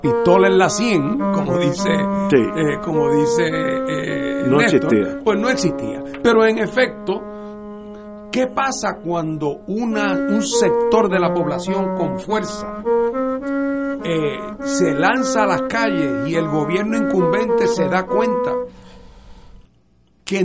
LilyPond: \new Staff \with { instrumentName = "bassoon" } { \time 4/4 \tempo 4 = 103 ais4 gis4 g8 f8 g4 | gis4 ais4 c'4 cis'4~ | cis'4 cis2 gis4~ | gis1~ |
gis4 cis'4 ais4 f4 | fis4 gis4 ais8 c'8 cis'4 | gis4 cis'4 c'4 cis'4 | gis4 cis'8 b8 ais8 fis8 b4 | }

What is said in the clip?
pistola en la 100, como dice, eh, como dice eh, no existía. pues no existía. Pero en efecto, ¿qué pasa cuando una, un sector de la población con fuerza eh, se lanza a las calles y el gobierno incumbente se da cuenta que